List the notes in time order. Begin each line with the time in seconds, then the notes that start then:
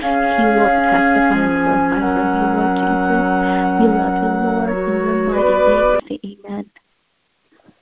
0.00 C#4 G#4 F5
1.33 F3 G#5
2.00 F#3 A#4 F#5
4.66 F#4 C#5
5.31 B3 B4 D5